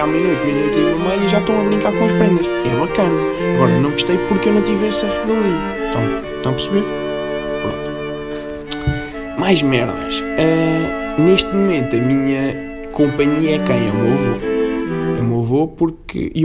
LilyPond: <<
  \new Staff \with { instrumentName = "violin" } { \time 4/4 \tempo 4 = 125 c''4. d''8 dis''8 f''8 c''4~ | c''4 d''8 dis''8 c''2 | ais'2 d''4 e''4~ | e''4 d''2.~ |
d''2 fis''4 e''4~ | e''1~ | e''2. fis''8 e''8 | d''4 b'4 a'4 g'4 | }
  \new Staff \with { instrumentName = "violin" } { \time 4/4 g'4 gis'4 ais'2 | a'4 ais'2 a'4 | f'2. ais'4 | a'8 g'8 fis'2.~ |
fis'2 a'2~ | a'1~ | a'1~ | a'4 g'4 e'2 | }
  \new Staff \with { instrumentName = "viola" } { \time 4/4 dis'4. f'8 g'2 | f'2 g'4 f'8 dis'8 | d'1 | cis'4 a2.~ |
a2 d'4 cis'4~ | cis'1~ | cis'2. d'8 cis'8 | d'2 c'4 b4 | }
  \new Staff \with { instrumentName = "cello" } { \time 4/4 c'8 ais8 gis4 g8 f8 dis4 | f4 ais4 dis4 f4 | ais,2 ais4 a8 g8 | a4 d2.~ |
d2. a4~ | a1~ | a2. d4 | fis4 g4 a4 e4 | }
>>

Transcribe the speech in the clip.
à meia-noite, meia-noite e meia e já estão a brincar com as prendas. É bacana. Agora, não gostei porque eu não tive essa regalia. Estão, estão a perceber? Pronto. Mais merdas. Uh, neste momento, a minha companhia é quem? É o meu avô. É o meu avô porque... e